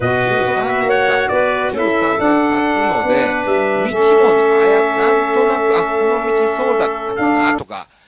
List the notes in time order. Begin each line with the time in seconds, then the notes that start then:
0.00 B2 F#4 B4 D#5
0.46 B3
0.68 E5
0.85 A#3 C#5 F#5
1.28 B3 B4 D5
1.72 C#4 E4 A4 E5
2.17 D4 F#5
3.03 B3 B4
3.45 G3 E5
3.90 A3 C#4 A4
7.16 D4 F5